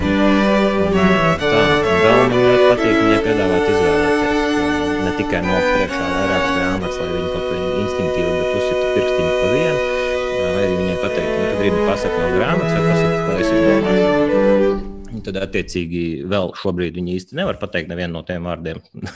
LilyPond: <<
  \new Staff \with { instrumentName = "violin" } { \time 4/4 \tempo 4 = 130 d''2 e''4 fis''4 | e''4 d''4 e''4 fis''4~ | fis''2.~ fis''8. g''16~ | g''8. fis''2 dis''4~ dis''16~ |
dis''1~ | dis''1~ | dis''2. e''4~ | e''4 cis''4 d''4 b'4 | }
  \new Staff \with { instrumentName = "violin" } { \time 4/4 b'2 cis''4 d''4 | cis''4 b'4 a'2~ | a'2.~ a'8. b'16~ | b'8. cis''2 b'4~ b'16~ |
b'1~ | b'1~ | b'1~ | b'4 a'2~ a'8 g'8 | }
  \new Staff \with { instrumentName = "viola" } { \time 4/4 d'4 g'2 a'4~ | a'8 g'8 fis'4 e'4 d'4~ | d'1~ | d'8. cis'2 fis'4~ fis'16~ |
fis'1~ | fis'1~ | fis'4 gis'4 a'8 fis'8 gis'4~ | gis'4 e'4 d'2 | }
  \new Staff \with { instrumentName = "cello" } { \time 4/4 g2 fis8 e8 d4 | a4 b4 cis'4 d'4~ | d'2.~ d'8. b16~ | b8. ais2 b4~ b16~ |
b1~ | b1 | a4 gis4 b4 e4~ | e4 a8 g8 fis8 d8 g4 | }
>>